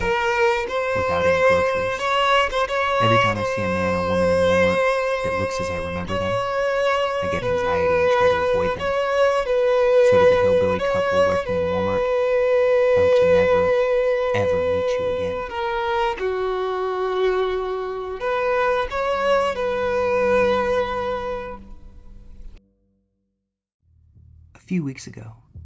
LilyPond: \new Staff \with { instrumentName = "violin" } { \time 4/4 \tempo 4 = 89 ais'4 c''2 cis''8. c''16 | cis''4 c''2.~ | c''4 cis''2 b'4~ | b'4 cis''4 b'2 |
cis''4 b'2.~ | b'2. ais'4 | fis'2. b'4 | cis''4 b'2. | }